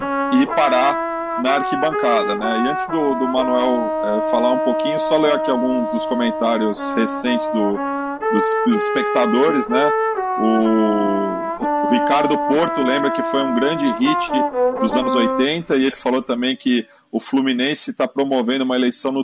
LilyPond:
\new Staff \with { instrumentName = "trombone" } { \time 4/4 \tempo 4 = 124 cis'4 e'2 fis'4 | gis'4 fis'4 e'4 dis'4~ | dis'1~ | dis'2 cis'4 dis'4 |
cis'4 a'4 gis'2 | a'4 fis'4 e'2 | d'2 e'2~ | e'4 f'8 d'8 b8 c'16 d'16 c'4 | }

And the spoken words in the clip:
e parar na arquibancada, né. E antes do, do Manuel é, falar um pouquinho, só ler aqui alguns dos comentários recentes do, dos, dos espectadores, né. O Ricardo Porto lembra que foi um grande hit dos anos 80 e ele falou também que o Fluminense está promovendo uma eleição no